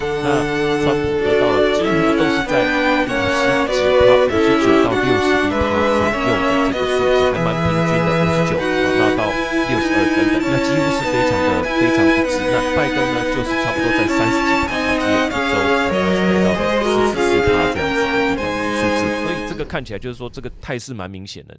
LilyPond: <<
  \new Staff \with { instrumentName = "violin" } { \time 4/4 \tempo 4 = 98 fis''2 d''4 e''8 fis''8 | g''4 fis''4 d''4 e''4 | fis''4 e''2 dis''4 | e''2 fis''4 gis''4~ |
gis''4 a''2 gis''4 | fis''2 gis''4 a''4 | gis''8 fis''8 f''4 dis''2 | f''4 g''4 gis''2 | }
  \new Staff \with { instrumentName = "violin" } { \time 4/4 a'1 | b'4 cis''4 b'4 a'8 g'8 | fis'4 b'4 cis''4 b'4~ | b'1~ |
b'4 cis''4 b'2~ | b'2. cis''4 | dis''4 cis''2 c''8 ais'8 | gis'4 ais'4 c''2 | }
  \new Staff \with { instrumentName = "viola" } { \time 4/4 d'2 fis'4 e'4 | d'4 cis'4 fis'4 e'4 | d'2 cis'4 fis'4 | gis'2 fis'4 e'4~ |
e'2 dis'4 e'4 | dis'2 e'2 | dis'4 gis'4 ais'4 gis'8 fis'8 | f'8 dis'8 cis'4 dis'2 | }
  \new Staff \with { instrumentName = "cello" } { \time 4/4 d2 d'4 cis'4 | b4 ais4 b4 cis'4 | d'4 gis4 ais4 b4 | e2 dis'4 e'4 |
dis'4 cis'4 b4 e'4 | b2 e'8 dis'8 cis'4 | c'4 cis'4 fis4 gis4 | cis'8 c'8 ais4 gis2 | }
>>